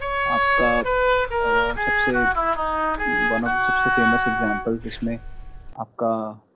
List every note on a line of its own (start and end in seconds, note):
0.00 0.84 C#5
0.84 1.27 B4
1.30 1.73 A#4
1.76 2.13 G#4
2.13 2.34 F#4
2.34 2.55 E4
2.55 2.98 D#4
2.98 3.41 G#4
3.44 4.73 F#4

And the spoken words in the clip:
आपका uh, सबसे वन ऑफ़ सबसे फ़ेमस एग्जांपल्स इसमें आपका